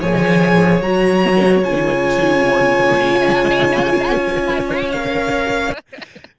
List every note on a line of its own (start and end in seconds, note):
0.00 0.81 F3
0.00 0.82 G#4
0.00 5.74 C#5
0.00 0.81 G#5
0.81 1.63 F#3
0.81 1.64 F#4
0.81 1.63 A#5
1.63 4.10 C#3
1.63 4.92 F4
1.63 4.91 G#5
4.10 5.74 C#4
4.91 5.74 A#4
4.91 5.73 F5